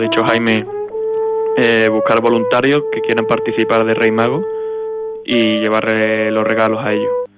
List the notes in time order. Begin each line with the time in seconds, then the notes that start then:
0.01 E4
0.46 F#4
0.66 G#4
0.90 A4
1.75 C#5
2.20 B4
2.65 A4
5.29 D5
5.74 C#5
6.84 B4